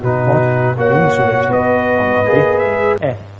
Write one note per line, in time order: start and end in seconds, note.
0.00 0.76 B2
0.00 0.76 D#4
0.00 0.74 F#4
0.00 0.77 B4
0.76 1.47 A#3
0.76 2.25 F#4
0.76 1.51 C#5
0.76 1.52 F#5
1.47 2.21 B3
1.47 2.98 B4
1.47 2.58 D#5
2.25 2.63 A#3
2.25 2.98 G#4
2.58 2.98 G#3
2.58 2.95 E5